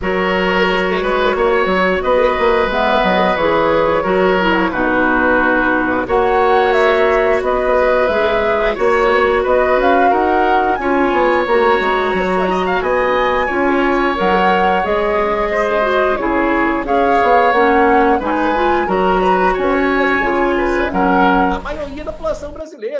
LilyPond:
<<
  \new Staff \with { instrumentName = "flute" } { \time 4/4 \tempo 4 = 89 cis''2. dis''4 | e''8 dis''8 cis''2 b'4~ | b'4 fis''4 e''4 dis''4 | e''4 cis''4 dis''8 f''8 fis''4 |
gis''4 ais''2 gis''4~ | gis''4 fis''4 dis''2 | cis''4 f''4 fis''4 gis''4 | ais''4 gis''2 fis''4 | }
  \new Staff \with { instrumentName = "oboe" } { \time 4/4 ais'4. b'8 cis''4 b'4~ | b'2 ais'4 fis'4~ | fis'4 cis''2 b'4~ | b'4 cis''4 b'4 ais'4 |
cis''2~ cis''8 dis''16 f''16 dis''4 | cis''2. c''4 | gis'4 cis''2 b'4 | ais'8 b'8 cis''4. b'8 ais'4 | }
  \new Staff \with { instrumentName = "clarinet" } { \time 4/4 fis'1 | b4 gis'4 fis'8 e'8 dis'4~ | dis'4 fis'2. | gis'4 fis'2. |
f'4 fis'2. | f'4 ais'4 gis'4. fis'8 | e'4 gis'4 cis'4 dis'8 f'8 | fis'2 f'4 cis'4 | }
  \new Staff \with { instrumentName = "bassoon" } { \time 4/4 fis4. gis8 ais8 fis8 b8 ais8 | gis8 fis8 e4 fis4 b,4~ | b,4 ais2 b4 | gis4 ais4 b8 cis'8 dis'4 |
cis'8 b8 ais8 gis8 fis4 b4 | cis'4 fis4 gis2 | cis4 cis'8 b8 ais4 gis4 | fis4 cis'4 cis4 fis4 | }
>>